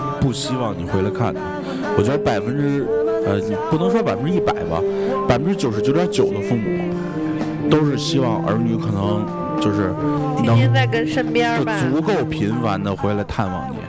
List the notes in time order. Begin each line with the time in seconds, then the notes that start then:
0.00 C#3
0.92 F#3
1.83 G#3
2.83 A3
3.77 A#3
4.26 G#3
4.74 G3
5.71 G#3
6.14 G3
6.64 F3
7.10 D#3
7.60 D3
8.05 E3
9.03 F3
9.48 D#3
9.97 D3
10.45 A#2
10.91 D#3